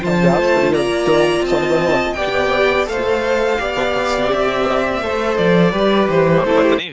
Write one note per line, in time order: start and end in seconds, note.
0.00 0.36 F3
0.00 2.14 F4
0.00 0.73 C5
0.00 0.73 A5
0.36 0.71 A3
0.73 1.41 A#3
0.73 1.44 D5
0.73 1.45 A#5
1.41 2.12 C4
1.41 2.17 D#5
1.41 2.13 A5
2.13 2.87 B3
2.13 2.86 G4
2.13 2.88 D5
2.13 2.84 G5
2.86 3.58 A3
2.86 3.57 A4
2.86 3.60 C5
2.86 4.31 F5
3.58 4.31 B3
3.58 5.01 G4
3.58 5.03 D5
4.32 5.02 C4
4.32 5.37 E5
5.02 5.37 A3
5.02 5.72 A4
5.02 5.71 C5
5.37 5.72 F3
5.37 6.08 D5
5.71 6.08 G3
5.71 6.43 G4
5.71 6.43 B4
6.08 6.44 E3
6.08 6.79 C5
6.44 6.79 A3
6.44 6.79 E4
6.44 6.62 A4
6.62 6.79 G4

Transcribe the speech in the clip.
que é um gato, tá ligado? Então só não vai rolar. Algo que não vai acontecer, mano. Se for acontecer, vai demorar muito, tá ligado? É, nós não vai estar nem